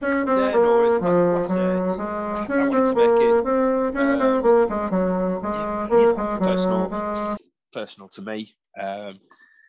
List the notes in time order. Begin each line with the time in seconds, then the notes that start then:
0.01 C#4
0.25 C4
0.52 A#3
1.00 F3
1.48 F#3
1.97 G#3
2.47 C#4
2.71 C4
2.94 A#3
3.43 C4
3.93 C#4
4.18 C4
4.42 A#3
4.69 G#3
4.90 F#3
5.42 G#3
5.89 A#3
6.17 G#3
6.39 F#3
6.90 G#3